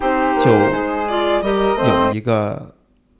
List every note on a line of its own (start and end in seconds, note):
0.00 0.35 C4
0.00 1.05 D#4
0.00 0.69 G4
0.00 1.08 C5
0.35 0.71 A#3
0.70 1.41 G#3
0.70 1.42 G#4
1.08 1.43 F4
1.08 1.42 D5
1.41 1.74 G3
1.41 1.77 G4
1.41 1.77 A#4
1.41 2.13 D#5
1.74 2.10 A3
1.74 2.13 C4
1.74 2.13 C5